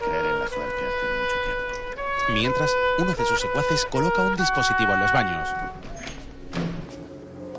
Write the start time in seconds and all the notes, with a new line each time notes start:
0.00 A#4
0.51 B4
1.96 C#5
2.43 B4
3.17 A#4
3.39 B4
3.94 A#4
4.37 F#4